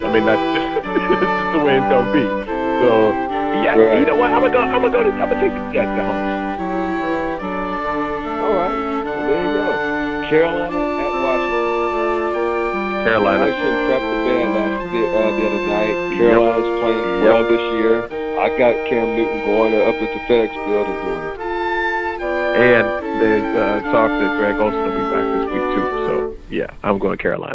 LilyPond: <<
  \new Staff \with { instrumentName = "oboe" } { \time 4/4 \tempo 4 = 73 b'4 d''4 b'4 c''4 | a'2 g'4 b'4 | cis''4 d''4 e''4 fis''4~ | fis''4 a''2 g''4~ |
g''2 a''2 | f''2 g''2~ | g''2 a''4 g''4 | a''8 g''8 f''4 e''4 d''4 | }
  \new Staff \with { instrumentName = "flute" } { \time 4/4 g'4 a'4 g'8 b'8 a'8 g'8~ | g'8 fis'16 e'16 fis'4 d'4 g'4~ | g'4 a'2.~ | a'4 d''2. |
c''1 | d''2 ais'2~ | ais'2 a'4 d''4 | a'2~ a'8 g'8 fis'4 | }
  \new Staff \with { instrumentName = "viola" } { \time 4/4 e'4 d'2 e'4 | d'8 a8 d'8 c'8 b4 d'4 | e'4 d'4. cis'8 d'4~ | d'4 f'2. |
e'8 d'8 e'4 f'2~ | f'2 dis'2~ | dis'4 g'4 f'2 | e'4 d'4 cis'4 d'8 fis'8 | }
  \new Staff \with { instrumentName = "bassoon" } { \time 4/4 e4 fis4 g4 c4 | d4 d,4 g,4 g4 | fis8 e8 fis8 d8 a4 d4~ | d4 d'8 c'8 ais8 a8 ais8 g8 |
c'8 ais8 a8 g8 f8 g8 f4 | ais2 dis2~ | dis4 dis'4 f'4 b4 | cis'4 d'4 a4 b8 a8 | }
>>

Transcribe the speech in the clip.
I mean, that's just that's just the way it's gonna be. So Yeah, Right. you know what? I'm gonna go. I'm gonna go. To, I'm gonna take the Jets at home. All right. Well, there you go. Carolina at Washington. Carolina. Washington crapped the bed last uh, the other night. Yep. Playing Yep. well this year. I got Cam Newton going up the FedEx Field and doing them. And there's uh, talk that Greg Olsen will be back this week too. So yeah, I'm going Carolina.